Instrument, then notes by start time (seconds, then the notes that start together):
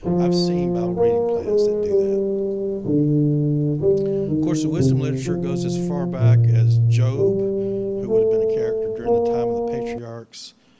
tuba
0.04 F3
0.96 A#3
1.45 G#3
1.88 G3
2.85 D3
3.81 G3
4.27 D#3
4.78 C3
5.25 F3
6.19 A#2
7.16 G3
8.07 A3
9.04 A#3